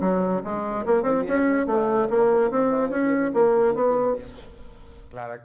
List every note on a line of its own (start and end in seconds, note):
0.00 0.42 F#3
0.43 0.85 G#3
0.85 1.02 A#3
1.02 1.23 C4
1.27 1.66 C#4
1.66 2.08 A3
2.09 2.50 A#3
2.50 2.89 C4
2.89 3.31 C#4
3.33 3.74 A#3
3.74 4.16 B3